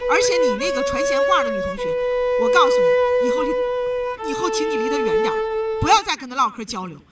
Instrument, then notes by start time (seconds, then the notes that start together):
violin
0.00 B4
0.58 C#5
1.77 B4
4.17 A4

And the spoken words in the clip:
而且你那个传闲话的女同学，我告诉你，以后离，以后请你离她远点儿，不要再跟她唠嗑交流。